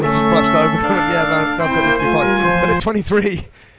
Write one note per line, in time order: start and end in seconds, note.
0.00 0.82 A3
0.00 0.80 C#4
0.00 1.58 A4
0.00 0.82 E5
0.80 1.60 D4
0.80 1.62 F5
1.58 1.80 C4
1.58 2.18 C5
1.58 1.98 G5
1.65 2.00 E4
1.82 2.01 A#3
1.98 2.20 A3
1.98 2.80 F4
1.98 2.78 G#5
2.20 2.40 G3
2.20 2.40 A#4
2.43 2.80 F3
2.43 2.80 C5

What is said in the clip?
And you just brushed over them, and yeah, no, no, I've got these two products. But at 23, Yeah.